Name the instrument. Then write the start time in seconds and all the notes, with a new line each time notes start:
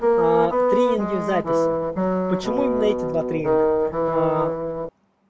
bassoon
0.00 A#3
0.49 B3
0.97 G#3
1.43 E3
1.95 F#3
2.42 B2
3.43 D#3
3.90 E3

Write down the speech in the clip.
а, тренинги в записи. Почему именно эти два тренинга? А,